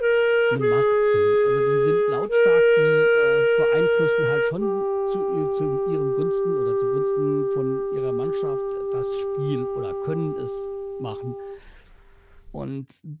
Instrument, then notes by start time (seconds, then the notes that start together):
clarinet
0.00 A#4
0.59 G#4
2.28 A#4
4.53 G4